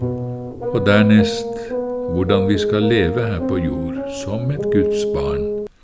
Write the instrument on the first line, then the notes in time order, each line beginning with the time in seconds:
tuba
0.00 B2
0.60 B3
1.16 A#3
1.69 B3
2.27 A#3
2.52 G#3
2.80 A#3
3.39 C4
3.95 C#4
4.57 G#3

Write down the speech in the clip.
og dernest hvordan vi skal leve her på jord som et Guds barn